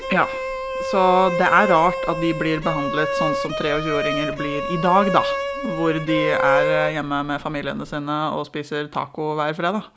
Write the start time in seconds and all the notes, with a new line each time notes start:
0.00 C5
2.62 C#5
3.49 D#5
4.36 C#5
6.06 C5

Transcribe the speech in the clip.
ja. Så det er rart at de blir behandlet sånn som 23-åringer blir i dag, da. Hvor de er hjemme med familiene sine og spiser taco hver fredag.